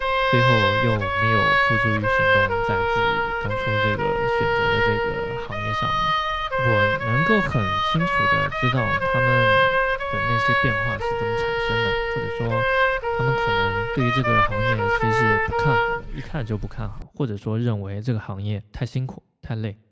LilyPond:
\new Staff \with { instrumentName = "oboe" } { \time 4/4 \tempo 4 = 120 c''2 cis''2 | c''4 ais'2 c''4 | ais'2. dis''4~ | dis''4 c''4 cis''4 dis''4 |
cis''4 dis''8 cis''8 c''2 | cis''2 ais'2~ | ais'4 c''4 ais'2 | dis''8 d''8 c''8 ais'8 a'4 ais'4 | }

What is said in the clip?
最后又没有付诸于行动，在自己当初这个选择的这个行业上面。我能够很清楚的知道他们的那些变化是怎么产生的，或者说他们可能对于这个行业其实是不看好的，一看就不看好，或者说认为这个行业太辛苦、太累。